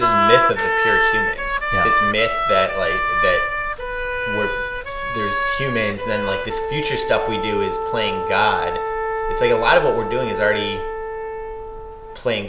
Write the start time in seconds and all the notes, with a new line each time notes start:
0.00 E4
0.55 A4
1.36 C#5
1.60 D5
2.16 E5
2.68 D5
3.78 B4
4.85 C#5
5.97 B4
6.48 A4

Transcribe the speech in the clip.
this myth of the pure human. Yeah. This myth that like that we're there's humans, and then like this future stuff we do is playing God. It's like a lot of what we're doing is already playing